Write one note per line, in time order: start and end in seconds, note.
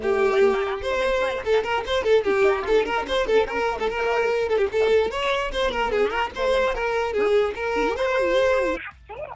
0.02 0.82 G4
0.82 1.43 C5
1.45 1.63 A4
1.63 1.84 A#4
1.86 2.03 C5
2.03 2.24 A4
2.24 2.64 G4
2.66 2.85 A4
2.85 3.06 A#4
3.07 3.27 C5
3.27 3.47 A4
3.47 3.78 A#4
3.79 3.89 A4
3.89 4.48 A#4
4.48 4.57 A4
4.57 4.67 G4
4.72 5.10 A4
5.10 5.51 C#5
5.52 5.71 C5
5.71 5.91 A#4
5.91 6.10 G#4
6.10 6.30 A#4
6.35 6.75 C5
6.75 7.13 A#4
7.13 7.54 G#4
7.55 7.96 A#4
7.96 8.77 C5